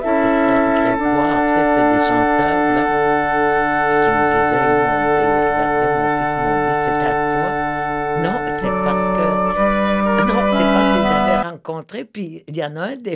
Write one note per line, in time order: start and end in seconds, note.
0.00 0.98 C#4
0.00 0.97 E4
0.00 9.55 A4
0.00 0.95 E5
0.97 10.49 D4
0.97 2.88 D4
0.97 8.63 F#5
2.88 8.60 D3
8.60 9.56 F#3
8.60 10.52 D5
9.55 11.43 G3
9.55 10.03 B4
10.05 10.25 A#4
10.25 11.43 B4
10.50 10.98 C#4
10.50 11.43 E5
11.00 11.43 B3